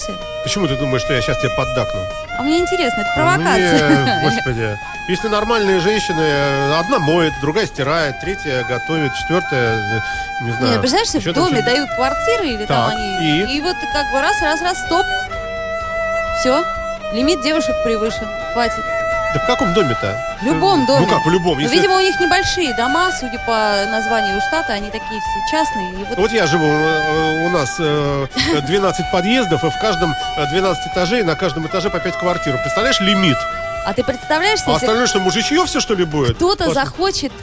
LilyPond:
\new Staff \with { instrumentName = "violin" } { \time 4/4 \tempo 4 = 53 dis''2 f''4 g''4 | gis''2. g''4~ | g''2 fis''8 e''8 fis''4 | gis''4 fis''8 e''4. dis''4 |
e''2 a''4 g''4 | fis''8 g''4. a''4 g''4~ | g''4 fis''2. | e''2 fis''2 | }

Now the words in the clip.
себе? Почему ты думаешь, что я сейчас тебе поддакну? А мне интересно, это провокация. Мне, господи, если нормальные женщины, э, одна моет, другая стирает, третья готовит, четвертая, э, не знаю. Нет, представляешь, себе, в там доме дают квартиры или там Так, они... и? вот как бы раз, раз, раз, стоп. Все. Лимит девушек превышен. Хватит. Да в каком доме-то? В любом Э, доме. Ну как в любом? Ну, Если- видимо, у них небольшие дома, судя по названию штата, они такие все частные. И вот Вот я живу, э, у нас э, 12 подъездов, и в каждом э, 12 этажей, на каждом этаже по 5 квартир. Представляешь, лимит. А ты представляешь, А остальное что, мужичье все, что ли, будет? кто-то захочет